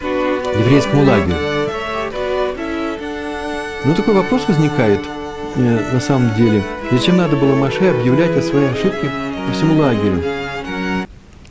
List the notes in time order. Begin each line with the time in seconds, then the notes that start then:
0.00 B3 D4 F#4 B4
0.40 F#4 B4 D5
0.64 A3
0.82 G3 G4
1.04 C#5 E5
1.25 D3 A4 D5 F#5
1.66 A3 E5
1.72 C#5
1.93 G4
2.10 B3 F#4 B4 D5
2.55 C#4 E4 A4 E5
2.99 D4 F#5
3.81 D3
5.56 D4
5.75 E5
5.96 F#5
6.16 C#4
6.39 B3 B4
6.57 A3
6.80 G#3 E4 E5
7.02 D5
7.20 A3 A4 C#5
7.66 D#3 F#4 B4
8.05 E3 E4 G#4
8.52 C3 C#5
8.72 D#4 D#5
8.91 C#3 C#4 E5
9.31 F#3 A#4 D#5
9.79 G#3 C4 G#4
10.18 C#3 C#4 F5
10.63 F#3 A#4 F#5